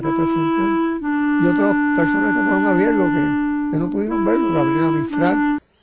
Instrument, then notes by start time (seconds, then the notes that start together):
clarinet
0.00 E4
1.00 D4
4.07 E4
5.08 D4